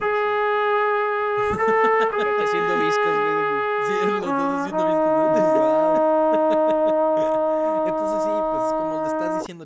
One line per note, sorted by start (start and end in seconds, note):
0.00 1.58 G#4
1.58 2.11 A4
2.11 4.22 G#4
4.23 4.71 C#4
4.71 9.45 D#4